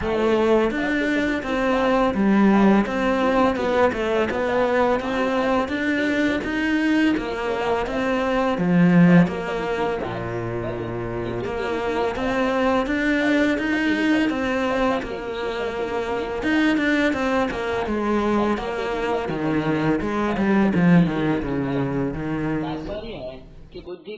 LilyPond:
\new Staff \with { instrumentName = "cello" } { \time 4/4 \tempo 4 = 84 a4 d'4 c'4 g4 | c'4 b8 a8 b4 c'4 | d'4 dis'4 ais4 c'4 | f4 ais4 ais,2 |
ais4 c'4 d'4 dis'4 | c'4 ais2 dis'8 d'8 | c'8 ais8 gis4 ais4 dis4 | gis8 g8 f8 dis8 cis4 dis4 | }